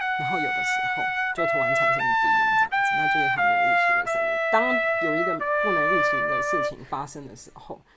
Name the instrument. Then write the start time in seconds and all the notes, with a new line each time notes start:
trumpet
0.00 F#5
1.36 E5
1.99 A5
2.71 G5
3.37 F5
4.05 E5
5.39 D5